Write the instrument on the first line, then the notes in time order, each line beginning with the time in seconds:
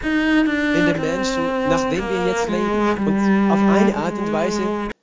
cello
0.02 D#4
0.46 D4
0.97 C4
1.98 A#3
2.47 G#3
2.97 G3
3.92 G#3